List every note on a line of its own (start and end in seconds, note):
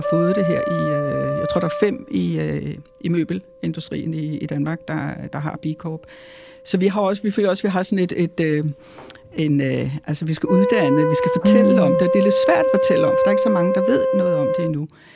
0.00 1.90 D5
1.90 10.45 C5
10.45 11.41 B4
11.42 14.76 C5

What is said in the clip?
fået det her i, øh, jeg tror der er fem i, øh, i møbelindustrien i, i Danmark, der, der har B Corp. Så vi har også, vi føler også, vi har sådan et, et øh, en, øh, altså vi skal uddanne, vi skal fortælle mm. om det, og det er lidt svært at fortælle om, for der er ikke så mange, der ved noget om det endnu.